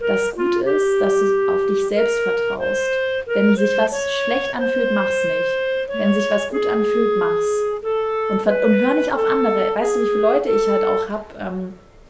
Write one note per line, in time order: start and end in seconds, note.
0.00 0.33 A#4
0.36 0.63 F4
0.63 1.93 G4
1.93 2.58 A#4
2.58 3.23 C5
3.26 3.57 A#4
3.57 3.89 C5
3.91 4.56 C#5
4.57 5.88 C5
5.88 6.51 C#5
6.51 7.81 G#4
7.82 8.46 A4
8.46 9.12 B4
9.14 9.79 A4
9.79 10.43 G#4
10.43 11.08 A4